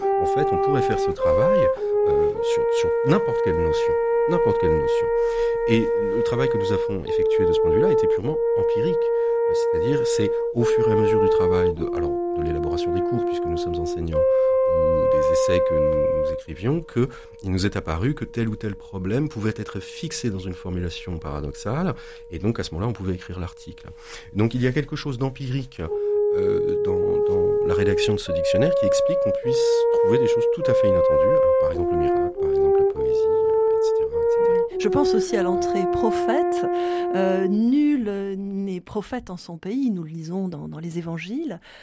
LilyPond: \new Staff \with { instrumentName = "horn" } { \time 4/4 \tempo 4 = 51 g'4 c''8 gis'8 ais'2~ | ais'2 a'4 ais'4~ | ais'4 a'4 f'2 | c''2 ais'2~ |
ais'1~ | ais'2 gis'2 | cis''4 ais'4 c''4 f'8 g'8 | a'4 ais'8 fis'8 f'2 | }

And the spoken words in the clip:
En fait, on pourrait faire ce travail euh, sur, sur n'importe quelle notion. n'importe quelle notion. Et le travail que nous avons effectué de ce point de vue-là était purement empirique. Euh, c'est-à-dire, c'est au fur et à mesure du travail de, alors, de l'élaboration des cours, puisque nous sommes enseignants, ou des essais que nous, nous écrivions, que il nous est apparu que tel ou tel problème pouvait être fixé dans une formulation paradoxale, et donc à ce moment-là, on pouvait écrire l'article. Donc il y a quelque chose d'empirique euh, dans, dans, la rédaction de ce dictionnaire qui explique qu'on puisse trouver des choses tout à fait inattendues. Alors par exemple le miracle, par exemple la poésie, etc. Euh, etc. Oui. Je pense aussi à l'entrée prophète. Euh, nul n'est prophète en son pays, nous le lisons dans, dans les évangiles.